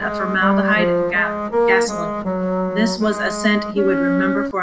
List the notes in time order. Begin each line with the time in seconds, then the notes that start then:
0.00 G#3
0.40 G3
0.75 F3
1.13 G#3
1.51 A#3
1.87 G#3
2.23 F#3
2.99 G#3
3.74 C#4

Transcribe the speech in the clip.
of formaldehyde and ga- gasoline. This was a scent he would remember for